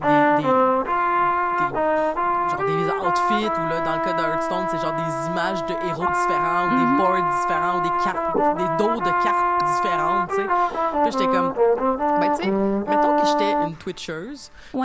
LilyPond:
\new Staff \with { instrumentName = "trombone" } { \time 4/4 \tempo 4 = 140 d'4 c'4 f'2 | dis'4 f'4 g'4 f'4 | e'1~ | e'2 f'2~ |
f'2. e'8 d'8 | e'4 f'2. | g'8 f'8 e'8 d'8 c'4 ais8 c'8 | d'4 g4 d'2 | }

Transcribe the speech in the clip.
des, des, des genre des outfits ou là dans le cas de Hearthstone c'est genre des images de héros différents ou des boards différents ou des cartes des dos de cartes différentes tu sais puis j'étais comme ben tu sais mettons que j'étais une twitcheuse Ouais.